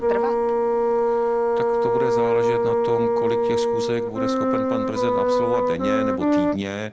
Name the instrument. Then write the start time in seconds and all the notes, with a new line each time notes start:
bassoon
0.00 A#3
4.14 C4
4.93 B3
5.78 C4
6.18 D4